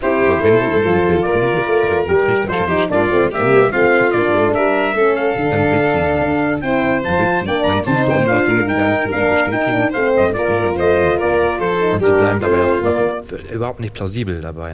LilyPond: <<
  \new Staff \with { instrumentName = "trumpet" } { \time 4/4 \tempo 4 = 145 c''2. d''4~ | d''4 ais'4 c''4 d''4 | e''4 f''4 d''4 e''4~ | e''8 f''2.~ f''8 |
g''4 a''4 g''8 ais''8 a''8 g''8 | f''4 g''4 f''4 g''4 | f''8 dis''8 d''4 dis''4 d''4 | c''4 ais'4 c''4 d''4 | }
  \new Staff \with { instrumentName = "violin" } { \time 4/4 g'4 a'2 ais'4~ | ais'2 a'8 g'8 f'4 | g'4 f'2 ais'4 | a'1 |
c''2 d''4 c''4~ | c''8 ais'2.~ ais'8 | c''4 ais'4 c''4 ais'4 | a'4 g'4 f'2 | }
  \new Staff \with { instrumentName = "horn" } { \time 4/4 e'2 f'2~ | f'4 g'4 f'8 dis'8 d'8 c'8 | ais4 c'4 d'2 | cis'4 d'2. |
e'4 f'4 d'4 dis'4 | f'4 dis'4 d'4 dis'8 d'8 | c'4 f'2.~ | f'8 dis'8 d'4 c'4 ais4 | }
  \new Staff \with { instrumentName = "tuba" } { \time 4/4 c'4 a4 f4 ais4 | a4 g4 f4 ais8 a8 | g4 a4 ais8 a8 g4 | a4 d2 d'4 |
c'4 f4 ais4 c'4 | d'4 dis'4 ais4 dis'4 | a4 ais4 a4 ais4 | f4 g4 a4 ais4 | }
>>